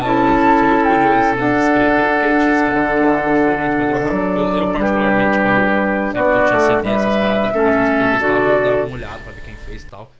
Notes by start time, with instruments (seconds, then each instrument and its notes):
0.00 bassoon C#4, clarinet E4, oboe A4, flute A5
0.84 flute G5
1.37 clarinet D4, bassoon D4, flute F#5
2.72 bassoon D3
4.08 bassoon F#3, flute D5
4.76 bassoon G3, oboe G4, flute B4
6.13 bassoon B3, oboe F#4, flute D5
6.51 bassoon A3
6.82 bassoon G3, oboe B4, flute E5
7.53 bassoon A3, clarinet C#4, oboe A4
8.19 bassoon D3, clarinet F#4, flute D5